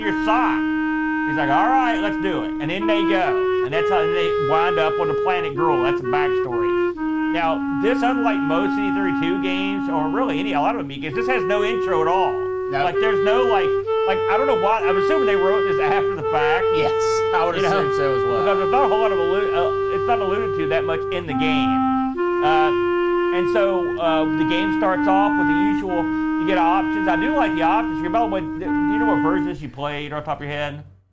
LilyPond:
\new Staff \with { instrumentName = "clarinet" } { \time 4/4 \tempo 4 = 65 dis'2. e'8 fis'8 | gis'2 f'8 fis'8 f'8 dis'8 | cis'1 | fis'2 g'4 a'4 |
g'4. a'16 ais'16 a'4 g'4~ | g'2. c'4 | f'2 dis'4 d'4 | dis'2. d'4 | }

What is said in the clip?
your sock? He's like, all right, let's do it. And then they go, and that's how and they wind up on the planet Gruel. That's a backstory. Now, this, unlike most CD32 games, or really any a lot of Amigas, this has no intro at all. No. Like, there's no like, like I don't know why. I'm assuming they wrote this after the fact. yes, I would You know, assume so as well. Because there's not a whole lot of allude, uh, it's not alluded to that much in the game. Uh, and so uh, the game starts off with the usual. You get options. I do like the options here. By the way, do you know what versions you played off the top of your head?